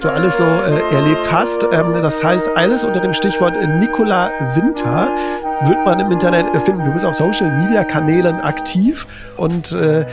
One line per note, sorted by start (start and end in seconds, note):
0.00 0.31 C4
0.00 0.67 F4
0.00 0.66 A#4
0.00 0.68 C#5
0.31 0.65 A#3
0.66 1.35 A3
0.66 2.01 F4
0.66 1.38 C5
0.66 1.36 D#5
1.35 2.02 A#3
1.35 8.80 A#4
1.35 2.02 D5
2.02 4.05 D#3
2.02 4.72 D#4
2.02 2.69 D#5
2.70 4.73 G5
4.06 4.72 D#4
4.72 5.39 D4
4.72 5.40 F4
4.72 5.40 G#5
5.40 6.03 D#4
5.40 6.09 D#4
5.40 6.08 G5
6.03 6.76 D4
6.03 6.71 F4
6.03 6.75 G#5
6.76 8.78 D#4
6.76 8.79 D#4
6.76 8.79 G5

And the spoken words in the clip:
du alles so äh, erlebt hast. Ähm, das heißt, alles unter dem Stichwort äh, Nicola Winter wird man im Internet äh, finden. Du bist auf Social Media Kanälen aktiv und